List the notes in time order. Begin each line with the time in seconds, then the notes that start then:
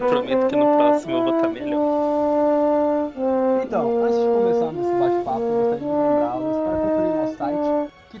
0.00 B3
0.28 C4
0.50 D4
1.03 E4
1.59 D4
3.14 C4
3.69 A#3
4.72 F4
5.26 A#3
5.79 D4
6.30 D#4
7.39 D4